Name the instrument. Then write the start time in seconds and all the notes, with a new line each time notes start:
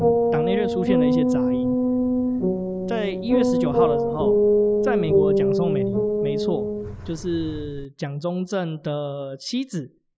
tuba
0.00 A#3
0.86 B3
2.40 F#3
3.29 B3
3.73 A#3
4.19 G#3
5.08 G3
5.92 G#3